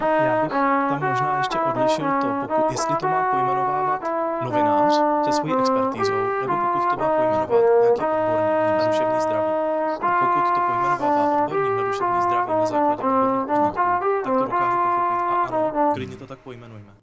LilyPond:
\new Staff \with { instrumentName = "trombone" } { \time 4/4 \tempo 4 = 120 dis'4 cis'4 fis'4 e'8 dis'8 | cis'4 dis'8 e'8 fis'2 | e'4 d'2 c'4 | g'4 f'4 dis'4 ais4 |
dis'1 | f'2 d'4 g'4 | f'4 dis'8 d'8 c'4 d'8 f'8 | g'8 c'8 f'2 dis'8 d'8 | }